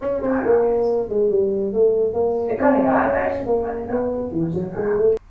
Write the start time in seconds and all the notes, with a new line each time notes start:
0.01 C#4
0.21 C4
0.44 A#3
1.09 G#3
1.30 G3
1.73 A3
2.13 A#3
2.59 C4
3.03 C#4
3.46 A#3
3.89 B3
4.31 E3
4.54 F#3
4.76 G#3
4.97 A3